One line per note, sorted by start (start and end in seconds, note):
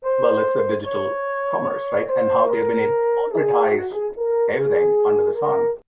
0.02 0.84 C5
0.84 2.07 C#5
2.07 2.48 C5
2.48 3.31 A#4
3.31 3.70 G#4
3.70 3.91 F#4
3.91 4.12 G#4
4.16 4.53 A#4
4.53 5.35 G#4
5.35 5.76 A#4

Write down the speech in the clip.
Well, it's a digital commerce, right? And how they've been able to monetize everything under the sun,